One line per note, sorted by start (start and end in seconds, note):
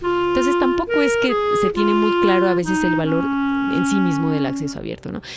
0.01 0.87 F4
0.87 1.28 A#4
1.28 1.71 G#4
1.74 2.60 F4
2.62 3.02 D#4
3.02 4.75 C#4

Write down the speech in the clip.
Entonces tampoco es que se tiene muy claro a veces el valor en sí mismo del acceso abierto, ¿no?